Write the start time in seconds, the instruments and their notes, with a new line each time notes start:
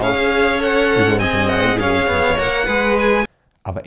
0.00 cello C#4, viola G#4, violin C#5 F5
0.58 viola A4, violin F#5
1.17 cello C4, viola G#4, violin D#5 G#5
1.48 violin F#5
1.79 cello C#4, violin C#5 F5
2.06 cello B3
2.36 cello A#3, viola A#4, violin F#5
2.65 cello G#3, viola G#4, violin B4
2.97 violin G#5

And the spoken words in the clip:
auf, über unseren Mind, über unseren Geist. Aber